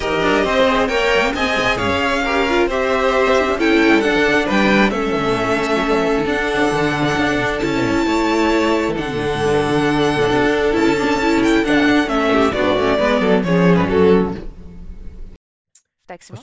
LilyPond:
<<
  \new Staff \with { instrumentName = "violin" } { \time 4/4 \tempo 4 = 134 dis''2 g''4 gis''4 | f''2 e''2 | g''4 fis''4 g''4 e''4~ | e''2 fis''2~ |
fis''4 a''2. | fis''1 | a''4. g''8 fis''4 e''4 | d''2 cis''8. b'16 a'4 | }
  \new Staff \with { instrumentName = "violin" } { \time 4/4 ais'4 c''4 cis''4 dis''4 | cis''4 ais'4 c''2 | a'2 b'4 a'4~ | a'1~ |
a'2 cis''2 | a'1~ | a'2.~ a'8 g'8 | fis'4 b'8 a'8 gis'4 fis'4 | }
  \new Staff \with { instrumentName = "viola" } { \time 4/4 g'4. gis'8 ais'4 gis'4~ | gis'4 g'8 f'8 g'2 | e'4 d'2 cis'4~ | cis'2 d'2~ |
d'4 e'2. | d'1 | e'8 d'8 e'4 d'4 cis'4 | d'8 cis'8 b4 cis'2 | }
  \new Staff \with { instrumentName = "cello" } { \time 4/4 dis'8 d'8 c'4 ais4 c'4 | cis'2 c'2 | cis'4 d'4 g4 a4~ | a2 d'4 d4 |
d'4 cis'4 a2 | d2. d'4 | cis'2 d'4 a4 | b8 a8 gis8 fis8 f4 fis4 | }
>>